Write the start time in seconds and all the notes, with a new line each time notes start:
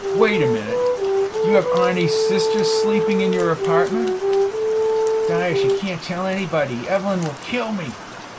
0.00 G4
0.28 A4
0.66 B4
0.97 G4
1.30 A4
1.62 B4
1.93 A4
3.57 G4
3.88 F#4
4.19 G4
4.50 A4
5.50 G4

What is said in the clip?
Wait a minute. You have Arnie's sister sleeping in your apartment? Dias, you can't tell anybody. Evelyn will kill me.